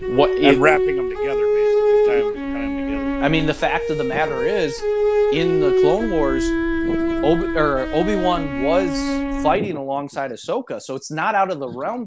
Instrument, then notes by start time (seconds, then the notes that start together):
viola
0.00 F#4
1.15 G#4
2.35 C#4
3.59 A#4
4.79 G#4
5.36 F#4
5.98 E4
7.75 D#4
8.35 C#4